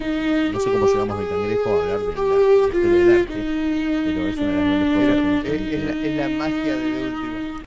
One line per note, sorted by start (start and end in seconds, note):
0.00 0.53 D#4
0.53 1.08 G4
1.09 2.15 G#4
2.15 2.70 G4
2.72 3.26 F4
3.28 4.36 D#4
4.36 5.43 D4
5.43 7.62 D#4